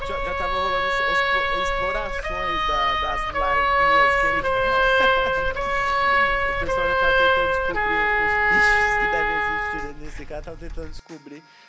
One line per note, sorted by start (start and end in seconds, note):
0.00 2.22 C#5
2.23 3.33 D#5
3.33 4.43 C#5
4.43 5.54 C5
5.55 6.66 C#5
6.67 7.74 C5
7.74 9.96 G#4